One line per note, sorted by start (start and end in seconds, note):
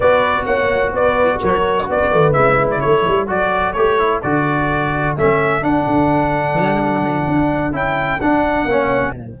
0.00 0.46 B3
0.00 2.34 F#4
0.00 0.45 B4
0.00 0.45 D5
0.45 0.92 A#3
0.45 0.92 C#5
0.45 0.92 F#5
0.92 1.39 B3
0.92 1.40 B4
0.92 1.42 D5
1.41 1.89 F#3
1.41 1.88 A#4
1.41 1.90 C#5
1.89 2.11 B3
1.89 2.80 B4
1.89 2.32 D5
2.11 2.33 A3
2.32 2.80 G#3
2.32 3.27 E4
2.32 2.67 E5
2.71 2.80 D5
2.80 3.06 A3
2.80 8.66 A4
2.80 3.27 C#5
3.07 3.28 G3
3.27 3.75 F#3
3.27 3.74 F#4
3.27 3.72 D5
3.72 4.22 A3
3.72 3.98 G4
3.72 4.19 C#5
3.98 4.22 E4
4.22 5.16 D3
4.22 5.17 F#4
4.22 5.16 D5
5.16 5.62 A3
5.16 5.61 C#4
5.16 5.63 E5
5.61 7.72 D4
5.61 5.86 D4
5.61 7.74 F#5
5.87 7.27 D3
7.27 7.72 D4
7.72 8.19 C#4
7.72 8.19 E4
7.72 8.20 G5
8.20 8.65 D4
8.20 8.68 D4
8.20 9.12 F#5
8.65 9.12 A#3
8.65 9.12 C#4
8.65 9.12 C#5